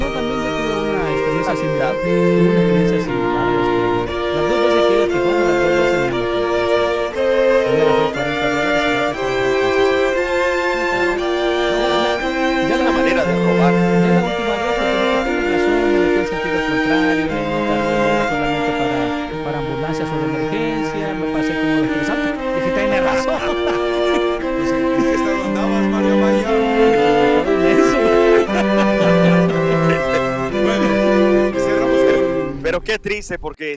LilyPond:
<<
  \new Staff \with { instrumentName = "violin" } { \time 4/4 \tempo 4 = 59 dis''4 c''2 ais'4 | d''4 f''4 d''4 c''8 ais'8 | f''4 g''4 a''4 g''4~ | g''4 f''2. |
g''4 f''2 g''4~ | g''1~ | g''2 f''4 e''4 | d''4 e''4 d''4 c''4 | }
  \new Staff \with { instrumentName = "violin" } { \time 4/4 ais'2 a'4 f'4 | ais'4 c''4 ais'4 dis''4 | d''4 c''2 d''4 | c''2 d''4 ais'4~ |
ais'4 c''4 ais'2~ | ais'2 c''4 d''4 | c''4. b'8 a'4 g'8 a'8 | b'4 c''4 b'4 g'4 | }
  \new Staff \with { instrumentName = "viola" } { \time 4/4 g'2 f'8 dis'8 d'4 | f'2. a'4 | ais'4 g'4 f'2 | e'4 a'4 ais'4 f'4 |
dis'2 d'4 dis'4~ | dis'2. f'4 | e'4 d'4 c'8 d'8 e'8 f'8 | g'2 f'16 e'16 f'8 e'4 | }
  \new Staff \with { instrumentName = "cello" } { \time 4/4 dis2 f4 ais,4 | ais4 a4 ais4 c'4 | d'4 e'4 f'4 ais4 | c'4 f4 ais8 c'8 d'4 |
dis'4 gis4 ais4 dis4~ | dis4 dis'8 d'8 c'4 ais4 | c'4 g4 a8 b8 c'4 | g8 f8 e8 c8 g4 c4 | }
>>